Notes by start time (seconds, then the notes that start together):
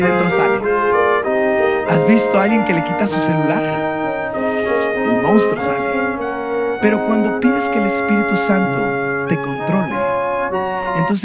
0.00 F3 G#4 C5 F5
0.29 G3 G4 A#4
0.59 G#3 F4 G#4 C5
0.92 A#3 D5
1.22 C4 D#4 G4 D#5
1.58 A#3
1.84 G#3 C5 F5
2.45 A#3 D4 A#4
3.08 D#3 D#4 G5
3.72 D#4
4.03 C#4
4.32 C4 G#4 D#5
4.63 A#3 C#4
4.94 C4 D#4
5.26 G#3 C4
5.55 C#4 F5
5.91 C4
6.16 A#3 A#4 F#5
6.80 C4 D#4 G#4
7.42 C#4 F5
8.62 C#3
9.26 G#5
9.58 D#4
9.88 C#4 F4 C#5
10.49 F#3 F#4 A#5
10.84 F4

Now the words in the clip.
dentro sale. ¿Has visto a alguien que le quita su celular? El monstruo sale. Pero cuando pides que el Espíritu Santo te controle, entonces